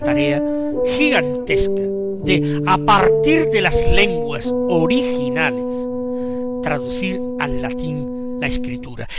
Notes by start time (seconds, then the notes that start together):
0.00 D4
0.74 B3
1.47 G3
2.22 D3
2.96 A3
3.70 A#3
4.43 B3